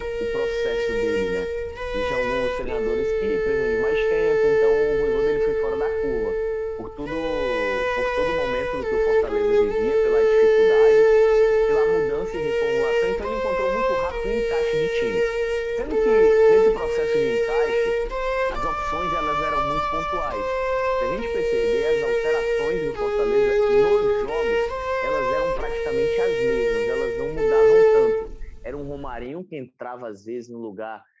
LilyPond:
\new Staff \with { instrumentName = "viola" } { \time 4/4 \tempo 4 = 68 ais'2 b'4 a'4~ | a'1 | b'2 a'8 gis'8 a'4~ | a'2 ais'4 c''4 |
ais'2 a'4 ais'4~ | ais'8 c''8 d''2 c''4 | ais'2 gis'4. ais'8 | c''4 ais'2 a'4 | }